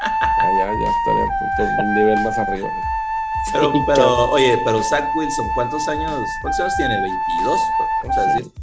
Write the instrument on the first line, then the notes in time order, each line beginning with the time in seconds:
flute
0.00 A5
0.66 A#5
1.28 G5
2.61 A5
6.45 G5
7.06 A5
8.07 G5